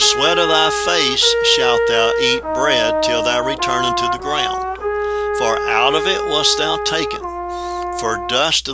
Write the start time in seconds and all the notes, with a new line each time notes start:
0.00 G#4
1.21 A#4
2.42 D#4
3.58 F4
4.18 F#4
4.81 G#4
7.20 F4